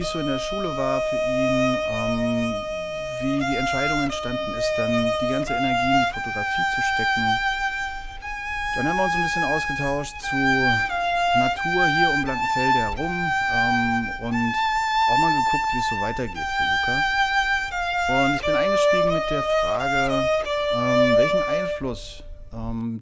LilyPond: \new Staff \with { instrumentName = "violin" } { \time 4/4 \tempo 4 = 88 dis''1~ | dis''4 f''4 dis''2 | f''4 g''2. | gis''2. g''4 |
f''4 g''4 a''4 g''4~ | g''4 a''2. | g''2 f''4 d''4 | dis''4 f''8 dis''8 d''2 | }